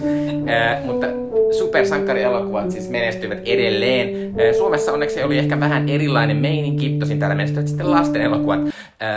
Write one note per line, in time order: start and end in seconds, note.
0.00 0.43 D4
0.45 0.87 C#4
0.87 1.30 B3
1.31 1.73 A3
1.73 2.60 G3
2.62 3.46 F#3
3.46 4.33 G3
4.35 5.21 A3
5.21 7.82 D3
7.85 8.70 D4